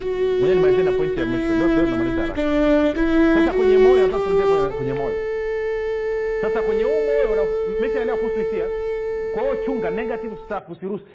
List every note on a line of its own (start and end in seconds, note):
0.00 1.17 F#4
1.17 2.34 E4
2.35 2.94 D4
2.95 3.50 E4
3.50 4.09 F#4
4.11 4.70 G4
4.70 10.58 A4